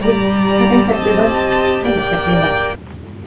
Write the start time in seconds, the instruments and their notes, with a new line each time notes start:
0.00 cello G3, viola G4, violin D5 A#5
0.91 cello C4, violin D#5 A5
1.84 cello A#3, violin D5 G5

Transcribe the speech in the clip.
Terus siapa yang seks bebas? Saya nggak seks bebas.